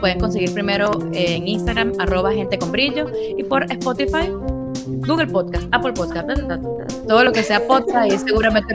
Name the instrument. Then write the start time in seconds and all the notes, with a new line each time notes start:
tuba
0.01 F3
0.87 E3
1.34 F3
1.76 G3
2.20 A3
2.42 B3
2.65 C4
2.88 B3
3.10 A3
3.28 G3
3.51 F3
3.96 G3
4.40 C4
4.84 C3
5.26 F3
5.74 F4
5.96 E4
6.19 D4
6.41 C4
6.63 A#3
6.87 C4
7.05 A3
7.54 A#3
7.93 C4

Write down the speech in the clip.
pueden conseguir primero en Instagram, arroba gente con brillo, y por Spotify, Google Podcast, Apple Podcast, todo lo que sea podcast y seguramente